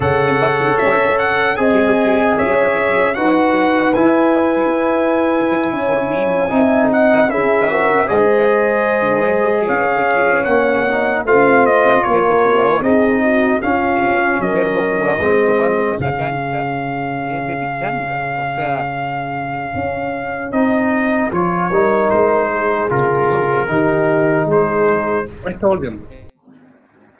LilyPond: <<
  \new Staff \with { instrumentName = "trumpet" } { \time 4/4 \tempo 4 = 76 fis''4 e''8 fis''8 gis''4 e''4 | fis''4 gis''2.~ | gis''8. fis''8 e''4 dis''4.~ dis''16~ | dis''16 f''4 fis''4 f''8 dis''8 cis''8.~ |
cis''16 dis''4 f''4 dis''4.~ dis''16~ | dis''16 f''2.~ f''8.~ | f''2 dis''4 cis''4 | c''4 ais'2 c''4 | }
  \new Staff \with { instrumentName = "horn" } { \time 4/4 cis''2 dis''4 cis''4 | b'2.~ b'16 cis''8.~ | cis''16 e''8 dis''8 gis'8 ais'8 c''4.~ c''16~ | c''16 cis''2 c''4 ais'8.~ |
ais'16 gis'8 fis'8 f'4 ais'4 gis'8.~ | gis'1~ | gis'2.~ gis'8 ais'8~ | ais'8 gis'4. g'4 gis'4 | }
  \new Staff \with { instrumentName = "trombone" } { \time 4/4 a'2 gis'2 | fis'4 e'2.~ | e'16 dis'4 e'8 fis'8 gis'4.~ gis'16~ | gis'4~ gis'16 cis'8 dis'8 f'4.~ f'16~ |
f'16 dis'4 cis'2 c'8.~ | c'16 cis'2.~ cis'8.~ | cis'2 dis'4 f'8 dis'8~ | dis'4 f'4 dis'2 | }
  \new Staff \with { instrumentName = "tuba" } { \time 4/4 cis4 cis'4 c'4 cis'4 | dis'4 e'2~ e'16 cis'8.~ | cis'16 c'4 cis'4 gis4.~ gis16~ | gis16 cis'4 ais4 a4 ais8.~ |
ais16 c'4 cis'4 fis4 gis8.~ | gis16 cis2.~ cis8.~ | cis4 cis'4 c'4 f8 g8 | gis4 cis4 dis4 gis4 | }
>>